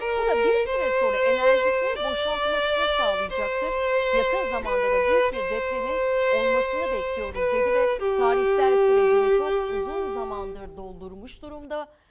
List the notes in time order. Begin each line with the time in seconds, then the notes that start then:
0.00 A#4
0.65 C5
1.95 D5
3.29 C5
4.65 B4
5.32 C5
7.35 B4
7.98 G4